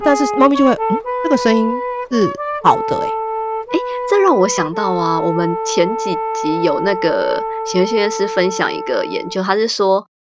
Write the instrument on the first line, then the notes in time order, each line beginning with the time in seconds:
saxophone
0.00 G#4
0.52 C#5
0.76 A4
1.03 B4
2.10 C#5
2.36 D5
2.61 A4
3.66 B4
4.71 A4